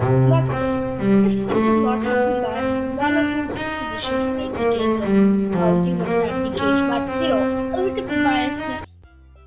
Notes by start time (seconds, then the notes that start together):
0.00 C3
0.52 C4
0.99 G3
1.53 A3
2.03 B3
2.53 C4
3.00 D4
3.55 D#4
4.03 C4
4.56 A#3
4.78 A3
5.04 G3
5.53 F3
6.05 A#3
6.28 C4
6.57 C#4
7.07 C4
8.08 D4
8.57 D#4